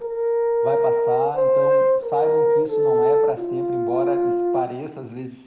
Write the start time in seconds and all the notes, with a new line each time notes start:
0.00 A#4
1.34 C5
2.02 A#4
2.68 A4
3.37 F4